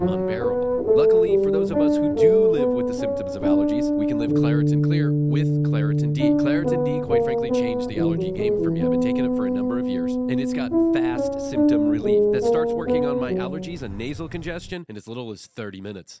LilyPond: \new Staff \with { instrumentName = "tuba" } { \time 4/4 \tempo 4 = 140 fis4 b4 a4 g4 | d'4 a4 b4 cis'4 | d'2 d2~ | d2~ d8 d'4 b8~ |
b8 ais4 b4 e8 fis8 gis8 | e8 b2.~ b8~ | b4 e'4 cis'4 d'4 | gis4 ais4 b4 fis4 | }